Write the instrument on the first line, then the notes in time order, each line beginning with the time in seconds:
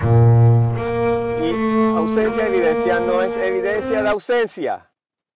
double bass
0.01 A#2
0.76 A#3
1.51 A3
2.26 A#3
3.77 C4